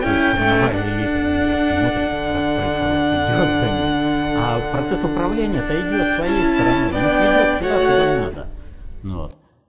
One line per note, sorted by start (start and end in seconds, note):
0.00 0.36 C#4
0.00 0.37 E4
0.00 6.90 A4
0.00 0.69 G5
0.36 0.71 A3
0.36 0.70 C#4
0.70 6.22 D4
0.70 2.10 D4
0.70 5.90 F#5
2.11 5.54 D3
5.54 6.23 D4
5.90 6.23 G5
6.23 6.90 C#4
6.23 6.94 E4
6.23 6.92 A5
6.90 7.59 B3
6.90 7.61 D4
6.90 7.60 D5
6.90 7.62 G5
7.61 8.30 A3
7.61 8.30 F#4
7.61 8.31 C#5
7.61 8.31 F#5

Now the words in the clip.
То есть страновая элита на него смотрит, раскрыв рот, идет за ним. А процесс управления-то идет своей стороной, он их ведет туда, куда надо. Вот.